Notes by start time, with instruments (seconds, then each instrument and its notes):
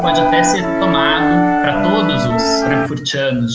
0.00 bassoon B3, clarinet D4, oboe B4, flute G5
0.56 bassoon C#4, clarinet E4, oboe A4, flute E5
1.15 clarinet D4, bassoon D4, flute F#5
1.72 bassoon G3, oboe B4, flute E5
2.28 bassoon A3, clarinet C#4, oboe A4
2.60 oboe G4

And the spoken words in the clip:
pode até ser tomado para todos os frankfurtianos,